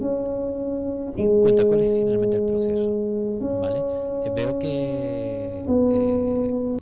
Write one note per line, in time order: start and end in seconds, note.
0.00 1.13 C#4
1.17 3.40 G#3
3.40 5.67 C#4
5.67 6.79 B3